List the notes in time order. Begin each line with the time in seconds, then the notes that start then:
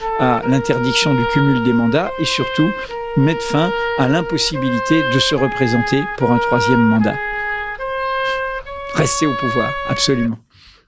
0.00 A4
0.41 A#4
2.04 C5
2.88 A#4
4.53 C5
5.36 G#4
6.19 A#4
6.99 G#4
7.79 C5
8.65 C#5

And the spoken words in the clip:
à l'interdiction du cumul des mandats et surtout mettre fin à l'impossibilité de se représenter pour un troisième mandat? Rester au pouvoir, absolument.